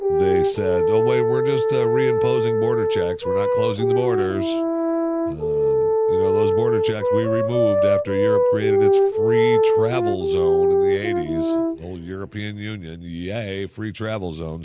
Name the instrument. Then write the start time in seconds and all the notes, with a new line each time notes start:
horn
0.00 G4
0.54 A4
3.21 B4
3.78 G4
4.02 F#4
4.29 E4
5.38 A4
6.98 B4
7.23 C#5
7.52 D5
8.06 B4
8.59 G4
9.11 A4
9.91 F4
10.19 G4
11.02 F4
11.25 E4